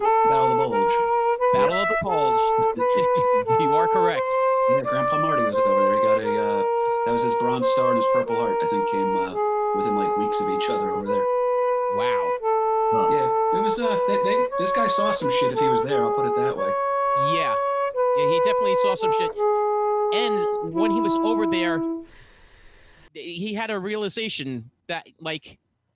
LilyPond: \new Staff \with { instrumentName = "saxophone" } { \time 4/4 \tempo 4 = 87 a'4 ais'4 b'8 e''8 a'4 | b'4 a'4 c''4 d''4 | c''4 ais'2 c''4 | ais'4. gis'2~ gis'8 |
b'2 a'2 | b'4 cis''4 b'8 a'8 gis'4 | cis''2 b'4. a'8 | gis'2 e'2 | }